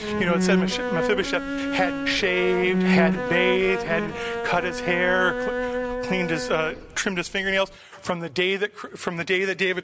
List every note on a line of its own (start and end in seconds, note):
0.00 0.24 G#3
0.26 0.69 F#3
0.69 1.17 B3
1.23 2.19 C#4
2.21 2.66 A#3
2.66 3.14 F#3
3.15 3.60 B3
3.60 3.84 A#3
3.88 4.09 G#3
4.09 4.57 A#3
4.58 6.74 B3